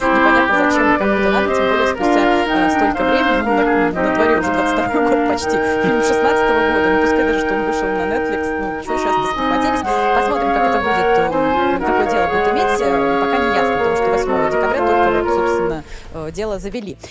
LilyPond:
<<
  \new Staff \with { instrumentName = "flute" } { \time 4/4 \tempo 4 = 122 c''4 d''2 dis''4 | f''4 g''4 f''2 | dis''4 f''2 g''4~ | g''1~ |
g''2 ais''4 gis''4 | fis''4 f''4 fis''4 gis''4 | fis''8 f''8 fis''4 f''2~ | f''4 dis''4 f''8. dis''16 cis''4 | }
  \new Staff \with { instrumentName = "oboe" } { \time 4/4 g'4. a'8 b'4 c''4 | ais'2 c''4 ais'8 gis'8 | g'4 c''4 ais'2~ | ais'1~ |
ais'2 dis''2 | c''4 cis''2 c''4 | ais'8 cis''4 c''8 cis''2~ | cis''4 a'8 ais'8 c''4 ais'4 | }
  \new Staff \with { instrumentName = "clarinet" } { \time 4/4 e'4 d'4 g'2 | f'4 dis'8 d'8 dis'4 d'4 | dis'2 d'4 dis'4~ | dis'1~ |
dis'2 fis'4 dis'4 | gis'2 ais'4 dis'8 f'8 | fis'8 ais'8 gis'2.~ | gis'8 fis'4. f'2 | }
  \new Staff \with { instrumentName = "bassoon" } { \time 4/4 c'4 b4 g4 c'4 | d'4 dis'4 c'4 ais4 | c'8 ais8 gis4 ais4 dis4~ | dis1~ |
dis2 dis'4 c'4 | gis4 cis'8 c'8 ais4 c'8 cis'8 | dis'4 gis4 cis'4. c'8 | ais4 c'8 ais8 a4 ais4 | }
>>